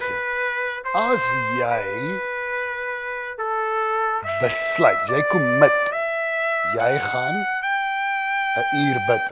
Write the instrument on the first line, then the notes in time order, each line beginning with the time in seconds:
trumpet
0.00 B4
0.84 C5
1.69 B4
3.38 A4
4.23 E5
5.07 D5
5.92 E5
6.79 F#5
7.62 G5